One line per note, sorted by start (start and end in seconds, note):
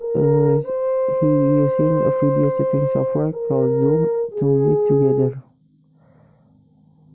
0.00 0.64 A#4
0.64 3.31 C5
3.32 4.31 A#4
4.31 5.31 G#4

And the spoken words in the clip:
uh, he using a video chatting software called zoom to meet together.